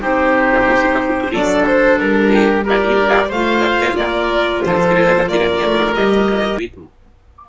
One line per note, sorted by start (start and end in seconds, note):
0.00 1.33 C4
0.00 1.32 D#4
0.00 1.32 G4
0.00 1.34 C5
1.32 1.99 F#3
1.32 2.63 D4
1.32 2.31 A4
1.32 1.66 D5
1.66 1.98 C5
1.98 3.31 G3
1.98 2.64 A#4
2.32 2.64 G4
2.63 3.29 G4
2.63 3.28 A#4
2.63 3.31 D5
3.28 3.96 A3
3.28 3.94 C5
3.28 3.96 F5
3.34 5.94 F4
3.96 4.62 A#3
3.96 4.63 A#4
3.96 4.62 D5
4.64 5.28 F3
4.64 5.29 A4
4.64 5.28 C5
5.28 5.61 A#3
5.28 6.59 A#4
5.28 5.94 D5
5.62 5.95 A3
5.94 6.59 G3
5.94 6.59 G4
5.94 6.59 D#5